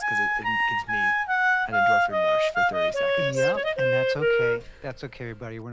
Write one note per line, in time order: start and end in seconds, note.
0.00 0.42 G#5
0.42 0.84 A#5
0.87 1.27 G#5
1.27 1.68 F#5
1.71 2.10 F5
2.10 2.51 D#5
2.54 2.71 F5
2.71 2.92 D#5
2.93 3.34 C#5
3.34 3.55 C5
3.55 3.63 C#5
3.63 3.74 D#5
3.76 4.17 C5
4.18 4.60 A#4